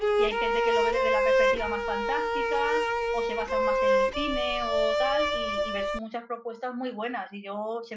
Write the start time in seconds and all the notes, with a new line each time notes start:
0.00 G#4
0.31 A#4
0.93 C5
1.57 A#4
3.48 C5
4.13 D5